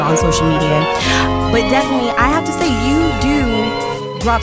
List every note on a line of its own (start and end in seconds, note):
0.00 1.03 A#3
0.00 0.49 F4
0.00 1.03 A#4
0.00 1.02 C#5
0.53 1.02 F#4
1.02 2.01 C4
1.02 1.51 F4
1.02 3.47 G#4
1.02 2.00 D#5
1.51 2.01 D#4
2.01 2.99 C#4
2.01 3.98 C#4
2.01 3.98 F5
3.00 3.98 C#3
3.47 3.97 A#4